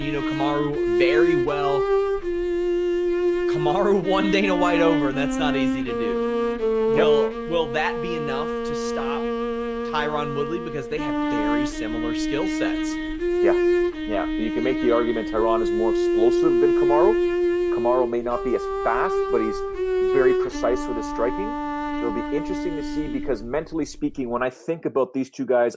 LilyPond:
\new Staff \with { instrumentName = "viola" } { \time 4/4 \tempo 4 = 82 dis'4 f'4 g'4 f'4~ | f'4. dis'8 d'4 c'4 | ais4 a4 ais2~ | ais2. d'4 |
dis'2 f'4 dis'4~ | dis'4 f'2.~ | f'4 g'2 fis'4 | d'1 | }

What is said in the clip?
You know Kamaru very well. Kamaru won Dana White over, and that's not easy to do. Yep. Will will that be enough to stop Tyron Woodley because they have very similar skill sets? Yeah. Yeah, but you can make the argument Tyron is more explosive than Kamaru. Kamaru may not be as fast, but he's very precise with his striking. It'll be interesting to see because mentally speaking, when I think about these two guys